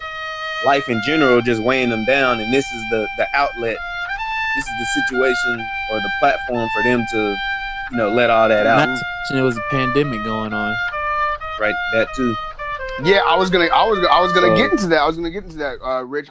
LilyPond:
\new Staff \with { instrumentName = "oboe" } { \time 4/4 \tempo 4 = 129 dis''2 f''4 g''4~ | g''1 | f''8. g''16 a''4 g''4 f''4 | g''2 a''4 g''4~ |
g''4 f''2.~ | f''8 d''4 dis''4 f''4 d''8~ | d''8 dis''8 f''4 dis''4 d''8 c''8 | ais'4 c''4 d''2 | }